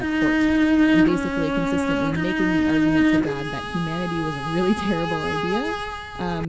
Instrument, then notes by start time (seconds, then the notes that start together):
cello
0.00 D#4
1.07 C#4
2.15 D#4
3.23 G#4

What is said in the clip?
a court, and basically consistently making the argument to God that humanity was a really terrible idea. Um,